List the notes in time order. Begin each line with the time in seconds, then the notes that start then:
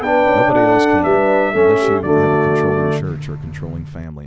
0.00 B3 D4 B4 G5
0.26 C#4
0.52 D4 A4 F#5
1.03 G3 B4 E5
1.53 A3 C#4 A4
1.79 G4
2.02 D3 A3 F#4 D5